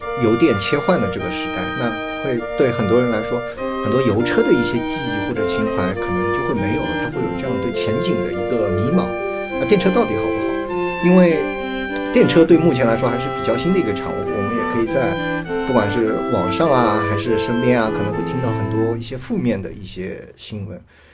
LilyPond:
<<
  \new Staff \with { instrumentName = "oboe" } { \time 4/4 \tempo 4 = 101 f''2 g''2 | f''2 dis''4 f''4 | g''4 f''8 dis''8 d''4 g''4 | f''2. g''4~ |
g''2 a''4 g''4~ | g''8 f''8 e''2. | d''4 g''4 fis''4 e''4 | d''4 c''4 b'8 a'4. | }
  \new Staff \with { instrumentName = "saxophone" } { \time 4/4 d''2 dis''2 | d''2 c''4 ais'4~ | ais'4 c''4 ais'2 | a'8 b'8 c''4 d''2 |
c''1 | b'4 g'2.~ | g'8 a'8 b'4 a'4 g'8 a'8 | b'4 a'4 gis'4 e'4 | }
  \new Staff \with { instrumentName = "viola" } { \time 4/4 ais'1~ | ais'2 g'4 f'4 | dis'8 d'8 c'4 f'4 dis'8 d'8 | c'4 f'2. |
e'8 d'8 e'4 f'8 e'8 d'8 c'8 | d'4 c'2. | b4 e'8 d'8 c'8 d'8 e'4~ | e'2 d'8 c'4. | }
  \new Staff \with { instrumentName = "tuba" } { \time 4/4 ais2 dis'2 | ais2 c'4 d'4 | dis'4 a4 ais4 dis4 | f8 g8 a4 ais8 a8 ais8 g8 |
c'8 ais8 a8 g8 f4 g4~ | g4 c4 c'2 | g8 fis8 e4 a8 b8 c'4 | gis4 a4 e4 a,4 | }
>>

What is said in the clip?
油电切换的这个时代，那会对很多人来说，很多油车的一些记忆或者情怀可能就会没有了，他会有这样对前景的一个迷茫。啊，电车到底好不好？因为电车对目前来说还是比较新的一个产物，我们也可以在不管是网上啊，还是身边啊，可能会听到很多一些负面的一些新闻。